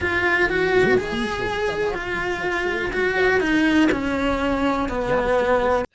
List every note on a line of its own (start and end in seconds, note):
0.00 0.49 F4
0.49 0.98 F#4
0.98 1.94 G#4
1.94 2.91 F4
2.92 3.40 F#4
3.40 3.89 D#4
3.91 4.88 C#4
4.88 5.85 B3